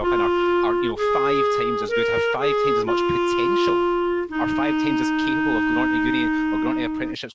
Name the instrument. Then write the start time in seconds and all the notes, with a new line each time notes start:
clarinet
0.01 F4
0.95 G#4
1.88 A#4
2.38 G#4
2.85 F4
4.29 D#4